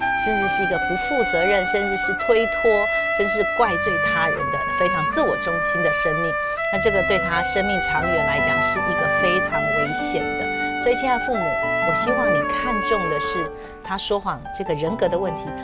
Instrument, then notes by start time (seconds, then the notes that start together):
trumpet
0.00 G5
0.73 F#5
2.19 E5
3.63 D5
4.38 C#5
5.12 D5
6.56 E5
7.32 F#5
8.02 E5
8.75 D5
9.51 E5
9.85 F#5
11.33 E5
12.06 D5
12.42 C#5